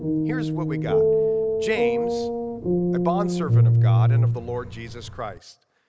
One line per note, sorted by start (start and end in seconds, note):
0.00 0.87 D#3
0.88 1.75 A3
1.75 2.62 A#3
2.64 3.47 F3
3.47 4.34 A#2